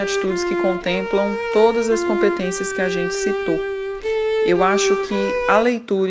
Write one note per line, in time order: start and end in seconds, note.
0.00 0.27 G4
0.28 0.82 F4
0.85 1.90 A#4
1.90 2.41 F4
2.41 4.01 G4
4.02 4.55 A4
4.55 5.08 G4
5.10 5.63 B4